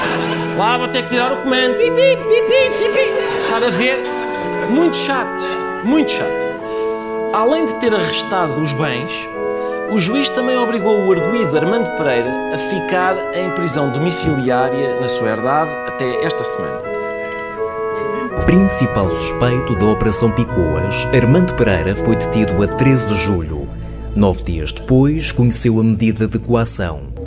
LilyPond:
<<
  \new Staff \with { instrumentName = "trumpet" } { \time 4/4 \tempo 4 = 82 b'2. cis''4~ | cis''4 b'2 a'4 | b'4 cis''2.~ | cis''4~ cis''16 d''16 e''16 dis''4 e''4 fis''16~ |
fis''8. gis''4 e''4 fis''4 dis''16~ | dis''2. e''4 | cis''4 dis''4 cis''2 | b'2 gis'4 a'4 | }
  \new Staff \with { instrumentName = "horn" } { \time 4/4 gis'4. a'8 b'4 a'4 | g'4 fis'4 gis'4 fis'4 | e'1~ | e'4.~ e'16 a'4 b'4~ b'16~ |
b'16 a'8 gis'2 fis'4~ fis'16~ | fis'4 b'2. | a'4 b'2 ais'4 | fis'2 e'2 | }
  \new Staff \with { instrumentName = "trombone" } { \time 4/4 e'1~ | e'4. d'4 cis'4. | b4 a2.~ | a8. b4 fis'4 b8 cis'8 dis'16~ |
dis'4.~ dis'16 e'8 cis'4. b16~ | b4 fis'2 e'4~ | e'4 fis'4 gis'4 fis'8 e'8 | dis'2 b4 a4 | }
  \new Staff \with { instrumentName = "tuba" } { \time 4/4 e4. fis8 gis8 e8 a8 gis8 | a8 ais8 b4 f4 fis4 | gis4 a2.~ | a8. gis4 fis4 gis8 a8 b16~ |
b8. c'4 cis'4 ais4 b16~ | b2 a4 gis4 | a8 gis8 fis4 e4 fis4 | b,2 e4 cis4 | }
>>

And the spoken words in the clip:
Lá vou ter que tirar o comando. Pipi, pipi, pipi. Estar a ver? Muito chato. Muito chato. Além de ter arrestado os bens, o juiz também obrigou o arguído Armando Pereira a ficar em prisão domiciliária na sua herdade até esta semana. Principal suspeito da Operação Picoas, Armando Pereira foi detido a 13 de julho. Nove dias depois, conheceu a medida de coação.